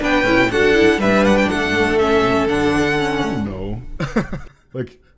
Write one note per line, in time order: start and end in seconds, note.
0.00 0.24 B3
0.00 0.25 D4
0.00 0.49 B4
0.00 0.51 G5
0.24 0.48 C#4
0.24 0.50 E4
0.50 0.97 D4
0.50 0.74 F#4
0.50 0.99 A4
0.50 1.00 F#5
0.74 0.99 E4
0.97 1.46 G3
0.97 1.99 D4
0.97 1.48 B4
0.97 1.25 E5
1.25 1.37 F#5
1.37 1.49 G5
1.48 2.46 A3
1.48 3.45 A4
1.48 1.98 F#5
1.98 2.48 C#4
1.98 2.47 E5
2.46 3.45 D3
2.46 2.97 D4
2.46 3.47 F#5
2.98 3.48 C#4